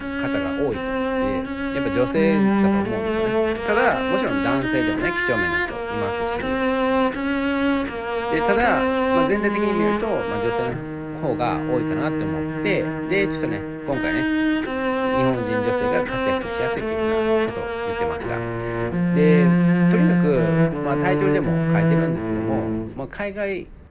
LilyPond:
\new Staff \with { instrumentName = "cello" } { \time 4/4 \tempo 4 = 84 cis'4 c'4 cis'4 g4 | a4 ais8 c'8 cis'8 dis'8 f'4 | ais4 c'4 cis'4 ais4 | c'4 gis4 ais4 dis4~ |
dis2.~ dis8 dis'8~ | dis'8 c'4 b4 c'8 ais8 a8~ | a8 ais4 ais,4 f4.~ | f8 e8 d4 e4 a,4 | }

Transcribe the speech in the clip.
方が多いとって、やっぱ女性だと思うんですよね。ただ、もちろん男性でもね、几帳面な人いますし、で、ただ、まあ、全体的に見ると、まあ、女性の方が多いかなって思って、で、ちょっとね、今回ね、日本人女性が活躍しやすいっていうふうなことを言ってました。で、とにかく、まあタイトルでも書いてるんですけども、まあ海外